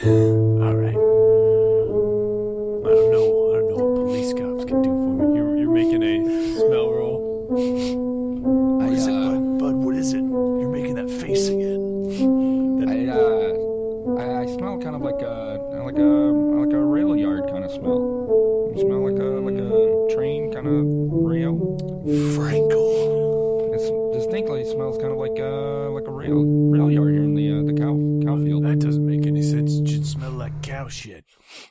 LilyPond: \new Staff \with { instrumentName = "tuba" } { \time 4/4 \tempo 4 = 64 a,4 a4 gis4 a4 | b4 c'8 d'8 e'4 a4 | b4 c'2 b4 | g4 c'4 a4 b4 |
cis'4 d'4. cis'8 b8 a8 | g4 a4 d8 e8 fis8 d8 | a1 | d1 | }